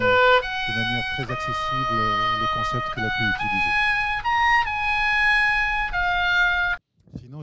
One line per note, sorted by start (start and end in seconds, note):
0.00 0.41 B4
0.41 1.26 F#5
1.28 2.96 D#5
2.96 3.38 F#5
3.38 4.23 G#5
4.23 4.66 A#5
4.66 5.92 G#5
5.92 6.76 F5